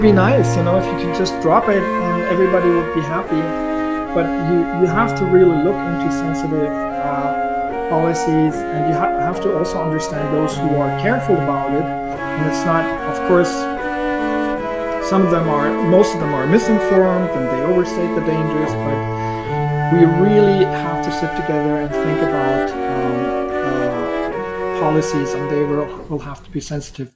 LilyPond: <<
  \new Staff \with { instrumentName = "flute" } { \time 4/4 \tempo 4 = 74 ais'2 c''4 cis''4 | dis''4 f''2. | dis''8 f''4 fis''4 f''4 dis''8~ | dis''4 f''2 gis''4 |
fis''2 e''8 d''8 cis''4~ | cis''8 d''8 e''4 cis''2 | fis''2. e''4 | fis''8 d''4. cis''2 | }
  \new Staff \with { instrumentName = "flute" } { \time 4/4 f'2 c''4. ais'8 | gis'1~ | gis'4. ais'4 f'4 ais'8~ | ais'8 gis'2~ gis'8 cis''4~ |
cis''4 b'2 a'4~ | a'4 b'4 a'2~ | a'2. g'4 | fis'4. gis'8 ais'2 | }
  \new Staff \with { instrumentName = "cello" } { \time 4/4 cis'2 f'2 | dis'4 cis'2.~ | cis'1~ | cis'8 c'8 cis'2 e'4 |
cis'4 d'4 e'2 | fis'4 e'2. | d'2. e'8 d'8 | cis'4 d'8 e'8 fis'2 | }
  \new Staff \with { instrumentName = "double bass" } { \time 4/4 ais,4 ais4 a4 ais4 | c'4 cis'4 cis4 cis'4~ | cis'8 c'4 ais4 gis4 fis8~ | fis8 gis8 cis2 cis'4 |
ais4 b8 a8 gis4 a4 | gis8 fis8 gis4 a4 a,4 | d2 d'4 cis'8 b8 | ais4 b4 fis2 | }
>>